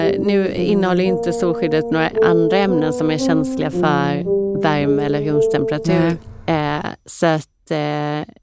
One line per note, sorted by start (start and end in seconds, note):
0.00 0.53 G3
0.55 1.04 F3
1.04 2.10 A#3
2.13 2.66 A3
2.67 3.18 B3
3.18 3.71 C4
3.73 4.25 F3
4.25 4.78 G3
4.80 5.32 G#3
5.32 5.85 A3